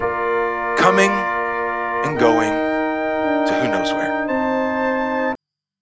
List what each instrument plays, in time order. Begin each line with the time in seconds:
0.00 tuba A#3, trombone F4, horn A#4, trumpet D5
2.15 trombone D#4, tuba D#4, trumpet G5
3.23 tuba D4
4.26 tuba C4, horn C5, trumpet A5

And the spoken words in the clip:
coming and going to who knows where.